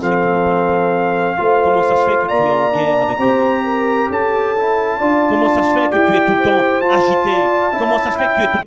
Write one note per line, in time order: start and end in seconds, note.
0.00 1.37 F3
0.00 1.37 C4
0.00 1.36 A4
0.00 2.28 F5
1.37 2.30 A3
1.37 2.72 F4
1.37 2.27 C5
2.27 3.17 A#3
2.27 3.17 D5
2.27 4.10 A#5
2.72 3.17 D4
3.17 4.08 C4
3.17 4.56 G4
3.17 3.63 C5
3.63 4.09 A#4
4.09 5.00 C#4
4.09 4.97 A4
4.09 5.91 A5
4.56 5.00 E4
4.97 5.91 D4
4.97 5.91 F4
4.97 6.34 D5
5.91 6.80 E4
5.91 6.82 G4
5.91 6.81 G5
6.37 7.28 C5
6.80 7.71 F4
6.80 7.72 F4
6.80 8.17 A5
7.29 7.73 D5
7.72 8.63 C#4
7.72 8.62 E4
7.72 8.63 E5
8.18 8.63 G5